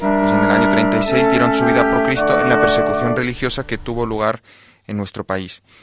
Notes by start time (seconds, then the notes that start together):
0.00 G3 D4 A#4 E5
1.05 A3 C#4 A4
1.60 G4
2.13 D3 A3 F#4 D5